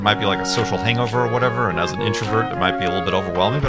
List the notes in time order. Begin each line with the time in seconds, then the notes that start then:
0.00 F#3 C#4 A#4 F#5
1.09 F3 G#4 C#5 G#5
1.41 F#3
1.66 G#3 F#4 C5
1.93 A#3 F4 C#5
2.20 C4 D#4 D#5 F#5
2.50 C#4 F4 G#4 F5
2.64 F#4
2.77 G#4 C#5
3.04 G#3 D#5
3.33 F#4 C5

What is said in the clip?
might be like a social hangover or whatever, and as an introvert, it might be a little bit overwhelming, but